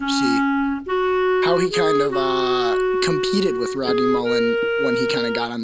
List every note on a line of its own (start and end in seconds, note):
0.00 0.81 C#4
0.86 1.70 F#4
1.70 2.09 G#4
2.09 3.78 F#4
3.82 4.22 G#4
4.22 5.48 A#4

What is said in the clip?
See how he kind of uh, competed with Rodney Mullen when he kind of got on